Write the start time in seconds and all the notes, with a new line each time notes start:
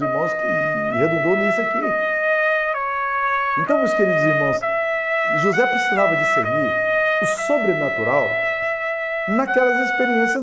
0.00 D#5
0.91 E5
1.81 D#5
2.74 C#5
3.67 D#5
4.61 E5
5.53 F#5
5.97 E5
6.44 D#5
7.37 E5
9.46 F#5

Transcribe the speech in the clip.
irmãos que redundou nisso aqui. Então, meus queridos irmãos, José precisava discernir o sobrenatural naquelas experiências